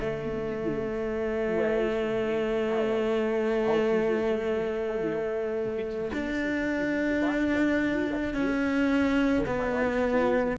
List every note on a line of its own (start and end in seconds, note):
0.00 6.11 A3
6.13 8.33 D4
8.33 9.44 C#4
9.45 10.57 B3